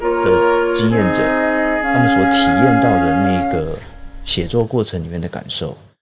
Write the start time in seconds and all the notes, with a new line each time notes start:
0.00 A#3 F4 A#4 C#5
0.88 C4 D#4 G#4 D#5
1.81 C#4 F5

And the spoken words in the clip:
的经验者，他们所体验到的那一个。写作过程里面的感受，